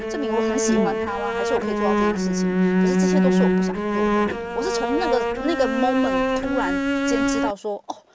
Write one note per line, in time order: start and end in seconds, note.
0.00 1.07 A3
1.07 1.61 A#3
1.61 2.14 G#3
2.14 3.74 F#3
3.74 4.27 G#3
4.31 5.35 A#3
5.35 6.42 C4
6.43 7.50 C#4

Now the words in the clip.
证明我很喜欢他吗？还是我可以做到这件事情？可是这些都是我不想做的。我是从那个那个 moment 突然间知道说，哦，